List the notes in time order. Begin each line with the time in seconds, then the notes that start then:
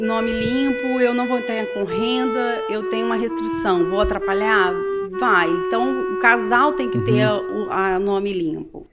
0.00 B4
1.87 A4
2.77 F#4
3.24 E4
3.71 F#4
4.17 G4
5.09 F#4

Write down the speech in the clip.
nome limpo, eu não vou ter com renda, eu tenho uma restrição, vou atrapalhar? Vai. Então, o casal tem que uhum. ter o a nome limpo,